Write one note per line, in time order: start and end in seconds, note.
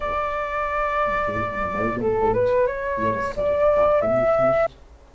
0.00 1.99 D5
2.00 2.33 A4
2.33 2.66 B4
2.66 3.33 C#5
3.36 4.01 D5
4.01 4.67 E5